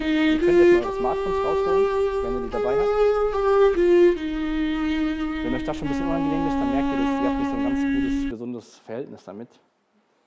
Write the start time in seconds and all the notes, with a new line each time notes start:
0.00 D#4
0.40 F4
0.82 G4
2.52 G#4
3.33 G4
3.75 F4
4.16 D#4
5.83 C#4